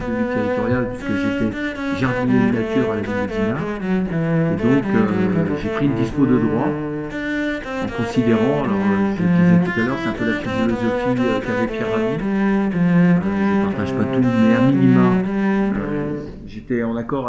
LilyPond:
\new Staff \with { instrumentName = "cello" } { \time 4/4 \tempo 4 = 118 b2 cis'4 d'8 cis'8 | b8 g8 a4 b8 a8 gis8 fis8 | e4 a8 g8 fis8 e16 d16 a8 a,8 | d2 d'4 c'8 ais8 |
a4 g4 f4 f'8 e'8 | d'8 c'8 b4 c'8 b8 a4 | g4 f4 g4 c4 | c'4 fis4 g4 d4 | }